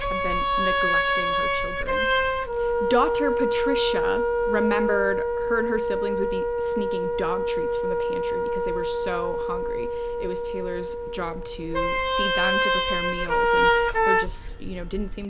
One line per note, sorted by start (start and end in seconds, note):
0.00 1.86 C#5
1.86 2.46 C5
2.46 11.74 A#4
11.74 13.28 C5
13.28 13.90 A#4
13.94 14.25 A4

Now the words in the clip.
had been neglecting her children daughter Patricia remembered her and her siblings would be sneaking dog treats from the pantry because they were so hungry. It was Taylor's job to feed them, to prepare meals, and there just, you know, didn't seem